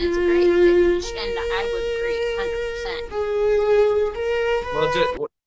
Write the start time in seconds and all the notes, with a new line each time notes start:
0.00 F4
1.03 A#4
3.10 G#4
4.14 A#4
4.63 B4